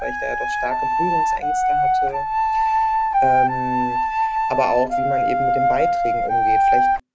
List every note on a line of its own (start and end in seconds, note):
0.00 0.68 G#5
0.68 1.38 A5
1.40 2.09 F#5
2.12 3.13 A5
3.13 3.48 G5
3.48 4.87 A5
4.88 6.28 F5
6.28 6.97 G5